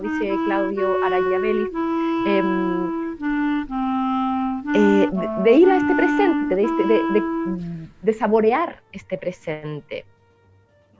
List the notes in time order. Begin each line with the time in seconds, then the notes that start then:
0.00 D#4
0.26 E4
0.73 F#4
1.71 E4
3.17 D4
3.67 C4
4.63 D4
5.12 A3
5.59 D4
6.60 E4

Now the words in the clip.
dice Claudio Araya Vélez, em, eh, de, ir a este presente, de, este, de, saborear este presente.